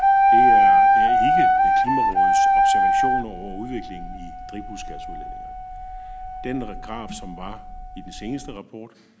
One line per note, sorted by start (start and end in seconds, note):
0.00 1.07 G5
1.07 1.57 F#5
1.57 1.84 G5
1.86 2.12 A5
2.14 3.21 G5
3.21 8.57 F#5